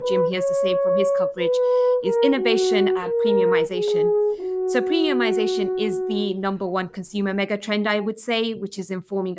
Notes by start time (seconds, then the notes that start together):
0.00 B4
0.31 C#5
1.36 B4
2.03 A#4
2.34 F#4
3.02 A#4
3.70 G#4
4.38 F#4